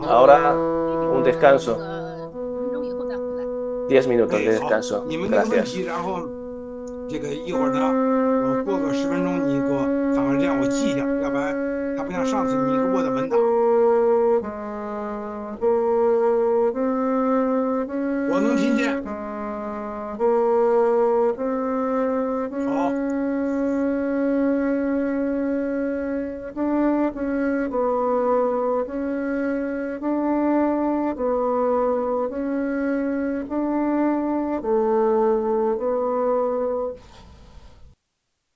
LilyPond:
\new Staff \with { instrumentName = "bassoon" } { \time 4/4 \tempo 4 = 52 e2 b2~ | b2~ b8 c'4 cis'8~ | cis'2~ cis'8 c'4 ais8~ | ais8 gis4 ais4 c'4 cis'8~ |
cis'8 gis4 ais4 c'4 cis'8~ | cis'2. d'8 cis'8 | b4 cis'4 d'4 b4 | cis'4 d'4 a4 b4 | }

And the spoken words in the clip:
Ahora un descanso. 10 minutos de descanso. Gracias. 它不像上次你给我在文档，我能听见。好。